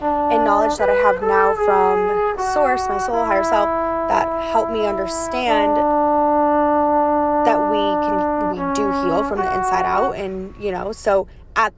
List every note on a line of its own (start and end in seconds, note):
0.00 0.78 D4
0.78 1.17 B4
1.21 1.57 A4
1.57 2.35 G#4
2.37 3.12 F#4
3.12 5.45 E4
5.45 8.56 D4
8.56 9.34 C#4
9.36 10.14 F#4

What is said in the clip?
and knowledge that I have now from source, my soul, higher self that helped me understand that we can we do heal from the inside out and you know so at